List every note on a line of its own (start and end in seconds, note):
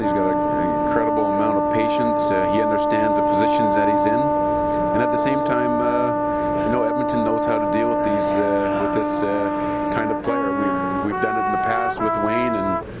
0.00 10.24 D4
10.24 11.10 C#4
11.10 11.96 F#4
11.98 12.83 E4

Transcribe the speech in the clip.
He's got an incredible amount of patience. Uh, he understands the positions that he's in, and at the same time, uh, you know, Edmonton knows how to deal with these uh, with this uh, kind of player. We've we've done it in the past with Wayne, and